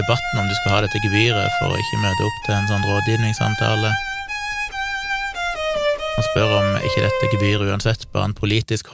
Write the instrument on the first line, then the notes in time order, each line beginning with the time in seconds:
violin
0.00 F5
0.85 G#5
1.29 F5
1.69 A#5
2.42 G#5
3.35 G5
4.28 G#5
4.71 G5
5.34 F5
5.55 D#5
5.76 D5
5.98 D#5
6.37 D5
6.79 C5